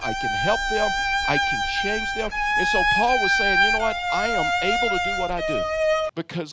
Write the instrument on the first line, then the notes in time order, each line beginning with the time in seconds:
violin
0.00 G5
2.31 G#5
3.07 G5
3.79 F5
5.36 D#5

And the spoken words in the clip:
I can help them. I can change them. And so Paul was saying, you know what? I am able to do what I do because